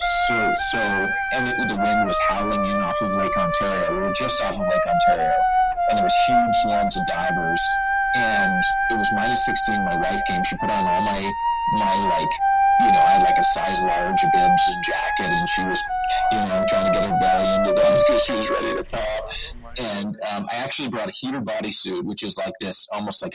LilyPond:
\new Staff \with { instrumentName = "flute" } { \time 4/4 \tempo 4 = 102 f''4 g''2 f''8 dis''8 | d''2.~ d''8. dis''16~ | dis''16 f''8 fis''4 f''2 g''16~ | g''1~ |
g''2 a''4 ais''4~ | ais''4 g''2 gis''4 | g''4 gis''2 fis''4 | e''4 fis''8 e''8 d''4 cis''4 | }